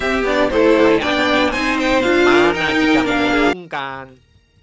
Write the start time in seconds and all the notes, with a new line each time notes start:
0.00 C4 G4 E5
0.23 B3 D4 D5
0.50 A3 E4 A4 C5
1.00 B3 D4 D5 G5
1.50 C4 D#4 C5 G#5
1.79 G5
2.01 D4 F4 F5
2.28 A#4
2.53 D#4 G5
3.03 A#3 D4 F5
3.31 G#4